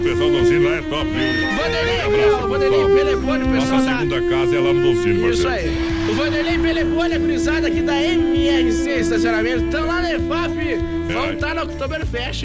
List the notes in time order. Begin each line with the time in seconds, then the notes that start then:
0.00 F4
0.79 D#4
1.59 A#4
2.00 G#4
2.41 G4
3.22 C4
3.97 F4
5.61 E4